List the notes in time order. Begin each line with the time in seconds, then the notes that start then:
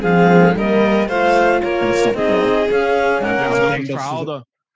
0.00 F3 C4 G#4 F5
0.55 G3 A#3 A#4 D#5
1.08 A3 F4 C5 F5
1.62 A#3 A#4 C#5
2.14 C4 D#4 G#4 D#5
2.69 C#4 F5
3.21 A#3 A#4 F#5
3.51 F5